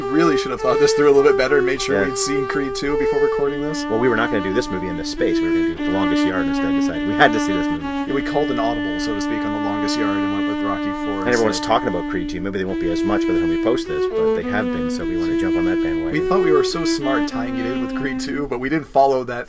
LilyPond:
\new Staff \with { instrumentName = "viola" } { \time 4/4 \tempo 4 = 104 g'4 a'4 g'8 fis'8 g'4~ | g'4 a'4 d'2~ | d'4 e'4 d'4 cis'4 | d'4. cis'8 d'2~ |
d'1~ | d'2 e'2 | fis'8 a8 b4 e'2 | fis'4 e'8 d'8 c'2 | }